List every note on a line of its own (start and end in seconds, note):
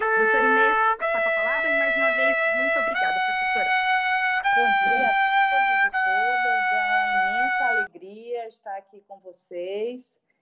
0.00 0.97 A4
1.00 2.94 E5
2.94 4.41 F#5
4.43 5.91 G5
5.92 7.87 F#5